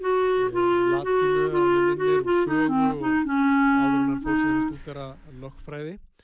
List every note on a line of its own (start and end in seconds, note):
0.00 0.50 F#4
0.52 1.01 F4
1.01 1.50 F#4
1.50 1.96 F4
1.96 2.21 F#4
2.24 2.46 F4
2.46 2.68 D#4
2.68 2.93 C4
3.00 3.24 D#4
3.24 4.21 C#4
4.21 4.71 D#4